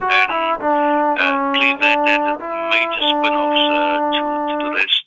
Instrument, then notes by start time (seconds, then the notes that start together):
trombone
0.01 F#4
0.29 E4
0.59 D4
1.19 C#4
1.79 D4
2.39 E4
2.99 D4